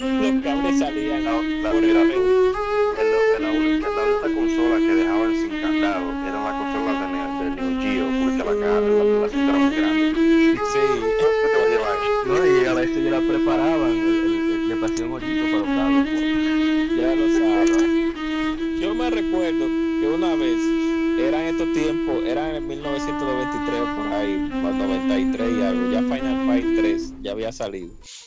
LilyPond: \new Staff \with { instrumentName = "viola" } { \time 4/4 \tempo 4 = 71 c'8 cis'8 dis'4 e'8 fis'8 gis'8 a'8 | dis'8 gis'8 e'4. dis'8 cis'4~ | cis'4 c'4 gis4 cis'8 dis'8 | e'8 gis'8 a'4 gis'8 fis'8 e'4~ |
e'2 dis'8 cis'8 dis'4 | e'4. dis'8 e'2~ | e'2. d'4~ | d'4 c'4 b4 c'8 e'8 | }